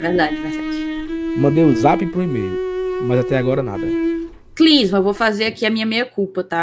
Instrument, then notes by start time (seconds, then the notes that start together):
viola
0.00 D#4
1.07 E4
2.14 F#4
3.74 E4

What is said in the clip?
verdade, verdade. Mandei o Zap por e-mail, mas até agora nada. Clisma, eu vou fazer aqui a minha meia-culpa, tá?